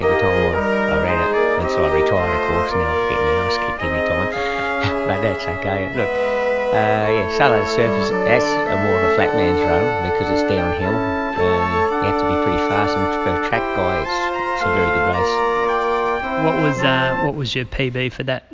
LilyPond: <<
  \new Staff \with { instrumentName = "trumpet" } { \time 4/4 \tempo 4 = 111 dis''4 ais'4 c''8 d''8 dis''4~ | dis''4 d''2 dis''4 | f''4 e''2.~ | e''4 cis''2 d''4 |
e''4 fis''2~ fis''8 g''8 | a''2 fis''2~ | fis''4 g''4 a''8 ais''8 f''4 | ais''4 g''2 a''4 | }
  \new Staff \with { instrumentName = "viola" } { \time 4/4 g'8 gis'8 ais'4 gis'4 g'4 | c''4 ais'2 gis'4~ | gis'2. b'4~ | b'4 a'2.~ |
a'1~ | a'4 cis''4 d''2~ | d''4 c''2. | d''2 c''2 | }
  \new Staff \with { instrumentName = "trombone" } { \time 4/4 ais4 dis'2. | f'2. dis'4 | cis'2. b4~ | b4 e'2 d'4~ |
d'8 cis'8 d'2. | e'4 a'2.~ | a'4 g'4 f'2~ | f'2 e'4 c'4 | }
  \new Staff \with { instrumentName = "bassoon" } { \time 4/4 dis8 f8 g4 gis8 ais8 c'8 ais8 | a4 ais2 c'4 | cis'4 cis2 gis4~ | gis4 a4. g8 fis8 d8 |
a4 d2 d'4 | cis'4 a4 d'2~ | d'4 e'4 f'4 a4 | ais2 c'4 f4 | }
>>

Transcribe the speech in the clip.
every time I, I ran it until I retired, of course. Now I've get my ass kicked every time, but that's okay. Look, uh, yeah, shallow surface, that's a more of a flat man's run because it's downhill and you have to be pretty fast. And for a track guy, it's, it's a very good race. Yep. What was uh, what was your PB for that,